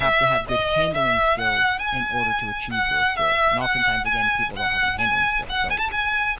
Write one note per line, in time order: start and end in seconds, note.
0.00 0.45 E5
0.48 0.93 D#5
0.94 1.38 E5
1.38 1.79 F#5
1.79 2.69 G#5
2.70 3.16 F#5
3.16 3.61 E5
3.61 4.04 F#5
4.04 4.50 G#5
4.56 4.98 F#5
4.98 5.43 G#5
5.49 5.69 F#5
5.69 5.78 G#5
5.78 5.89 A5
5.91 6.37 G#5